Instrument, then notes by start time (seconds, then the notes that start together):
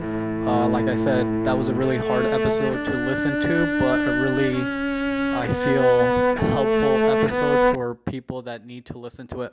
cello
0.00 A2
1.81 A3
2.72 D4
4.52 C#4
5.45 B3
6.37 A3
7.29 B3